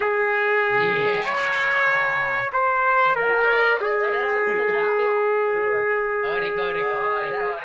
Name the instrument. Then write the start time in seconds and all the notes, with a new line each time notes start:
trumpet
0.00 G#4
1.24 C#5
2.52 C5
3.15 A#4
3.80 G#4